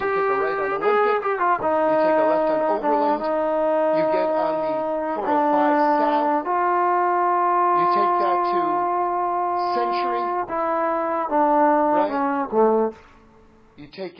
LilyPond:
\new Staff \with { instrumentName = "trombone" } { \time 4/4 \tempo 4 = 149 g'2 gis'4 g'8 f'8 | dis'2. d'4 | dis'1~ | dis'4 d'2. |
f'1~ | f'1~ | f'2 e'2 | d'2 cis'4 a4 | }